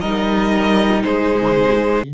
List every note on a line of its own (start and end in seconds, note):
0.00 1.03 G3
0.00 2.04 D#4
0.00 1.02 A#4
0.00 1.02 D#5
1.03 2.04 G#3
1.03 2.04 G#4
1.03 2.04 C5